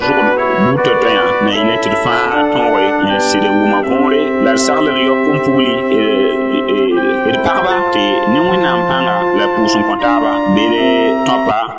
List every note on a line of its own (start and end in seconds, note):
0.00 1.53 B3
0.00 0.36 D4
0.00 0.75 F#4
0.00 0.37 B4
0.36 0.74 E4
0.36 0.75 C#5
0.75 1.53 F#4
0.75 1.52 B4
0.75 1.52 D5
1.52 2.31 C#4
1.52 2.30 E4
1.52 3.05 A4
1.52 2.29 E5
2.29 3.85 D4
2.29 3.08 D4
2.29 3.06 F#5
3.08 3.85 B3
3.08 6.92 G4
3.08 3.82 G5
3.82 7.67 C4
3.82 6.90 C4
3.82 6.90 E5
6.90 7.29 G4
6.90 10.00 C5
6.90 7.70 G5
7.30 7.69 E4
7.67 8.44 F4
7.67 10.76 F4
7.67 9.98 A5
8.47 9.20 F3
9.20 9.58 F4
9.61 9.99 E4
9.98 10.77 D4
9.98 10.76 D5
9.98 11.51 A#5
10.76 11.51 C4
10.76 11.51 G4
10.76 11.51 E5